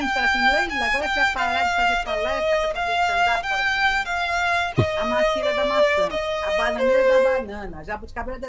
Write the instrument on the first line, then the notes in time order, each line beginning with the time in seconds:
violin
0.00 G5
0.69 G#5
1.01 G5
1.37 F5
2.06 D#5
2.75 F5
3.43 G5
4.05 F5
4.76 D#5
5.42 D5
6.10 D#5
6.78 C5